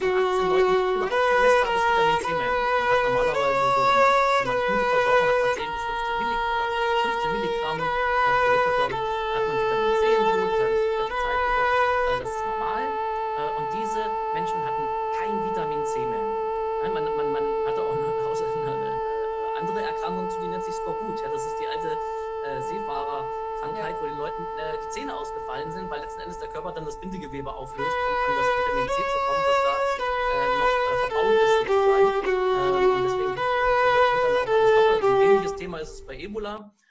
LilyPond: \new Staff \with { instrumentName = "violin" } { \time 4/4 \tempo 4 = 54 fis'4 b'8 ais'8 b'4 cis''4 | b'4 ais'2 b'4 | a'2 b'4 a'4~ | a'1~ |
a'1~ | a'1~ | a'4 b'4 cis''4 b'4 | a'8 g'8 fis'4 b'4 a'8 g'8 | }